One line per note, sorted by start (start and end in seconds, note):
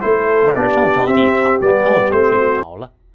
0.00 0.56 A3
0.00 0.53 E4
0.00 0.55 A4
0.00 0.53 C5
0.54 1.07 B3
0.54 1.08 D4
0.54 2.37 G4
0.54 1.06 D5
1.06 1.60 C4
1.06 1.61 C4
1.06 1.59 E5
1.61 2.11 G3
1.61 2.13 B3
1.61 2.11 D5
2.11 2.63 A3
2.11 2.63 C4
2.11 2.63 C5
2.37 2.63 F#4